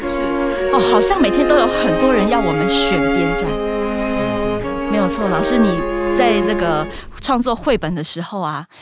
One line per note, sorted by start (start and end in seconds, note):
0.00 1.13 A#3
0.00 0.55 C#4
0.00 0.59 F4
0.00 1.16 C#5
0.55 1.13 F#4
0.55 1.16 A#4
1.13 2.29 C4
1.13 1.72 F4
1.13 5.19 G#4
1.13 2.31 D#5
1.72 2.30 D#4
2.30 3.43 C#4
2.30 3.46 C#4
2.30 3.46 F5
3.43 4.61 G#3
3.43 4.59 C4
3.43 4.62 D#5
4.61 5.74 A#3
4.61 5.19 C#4
4.61 6.93 C#5
5.19 5.76 D#4
5.19 5.76 G4
5.74 6.89 G#3
5.74 6.91 F4
5.74 6.92 G#4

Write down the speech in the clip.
是哦，好像每天都有很多人要我们选边站。没有错，没有错，没有错。老师，你在这个创作绘本的时候啊，